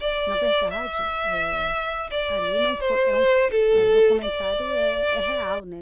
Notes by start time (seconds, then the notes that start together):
0.00 D5
0.70 E5
2.10 D5
2.80 C5
3.51 A4
4.21 D5